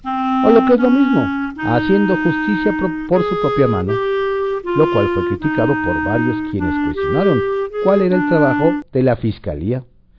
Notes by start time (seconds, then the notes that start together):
0.03 C4
0.76 C#4
1.56 D#4
3.12 G#4
3.85 G4
4.63 F4
5.38 D#4
6.56 D4
6.94 G4
7.70 G#4
8.08 D4